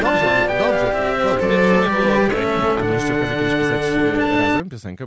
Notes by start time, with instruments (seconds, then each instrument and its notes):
0.00 cello D4 F4, horn D5, oboe A5
0.24 cello C4
0.46 cello B3 G4, oboe G5
0.71 oboe F5
0.92 cello C4, oboe E5
1.17 horn C5
1.39 cello F#3 A4, oboe D5
1.85 cello G3 G4, horn B4
2.29 cello A3 C#4, horn A4, oboe E5
2.77 cello D3 D4, oboe F#5
4.14 cello D4, oboe A5